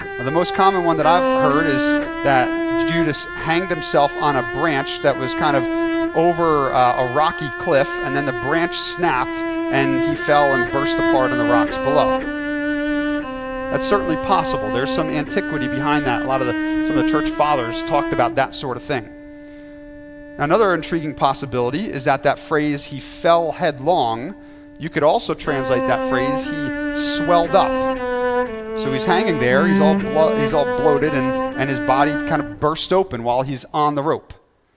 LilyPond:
\new Staff \with { instrumentName = "cello" } { \time 4/4 \tempo 4 = 59 g'4 c'8 d'8 e'4 f'4~ | f'4 e'4 f'2~ | f'4 e'4 f'8 e'8 d'8 c'8 | d'4 c'2 d'4 |
dis'4 e'4 d'2~ | d'1~ | d'4 c'4 d'4 c'8 b8 | a4 g8 a8 b8 c'8 d'4 | }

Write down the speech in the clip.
Uh, the most common one that I've heard is that Judas hanged himself on a branch that was kind of over uh, a rocky cliff, and then the branch snapped and he fell and burst apart on the rocks below. That's certainly possible. There's some antiquity behind that. A lot of the, some of the church fathers talked about that sort of thing. Now, another intriguing possibility is that that phrase, he fell headlong, you could also translate that phrase, he swelled up. So he's hanging there, he's all, blo- he's all bloated, and, and his body kind of burst open while he's on the rope.